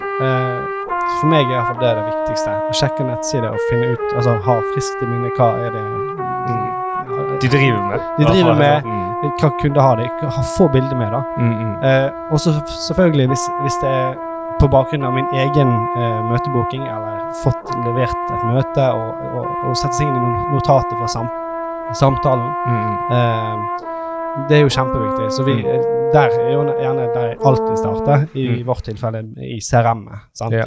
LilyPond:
\new Staff \with { instrumentName = "trombone" } { \time 4/4 \tempo 4 = 68 g'4 f'4 dis'2 | ais'8 gis'8 g'2 fis'4 | g'8 f'8 e'4 f'4 e'4~ | e'2. f'4 |
e'4 f'2 e'4 | f'4 e'4 f'2 | e'4 f'2 e'4 | c'4 ais2 a4 | }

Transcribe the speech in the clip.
eh, For meg er iallfall det det viktigste. Sjekke nettsider og finne ut Altså ha friskt i minne hva er det Mm. ja, De driver med. De driver med- Mm, Hva kunder har de? Få bilder med, da. mm, mm. Eh, og så selvfølgelig, hvis, hvis det er på bakgrunn av min egen eh, møtebooking, eller fått levert et møte og, og, og sette seg inn i noen notater fra sam samtalen, eh, det er jo kjempeviktig. Så vi, Mm. der er jo gjerne der jeg alltid starter, i Mm. vårt tilfelle i CRM-et, sant, Ja.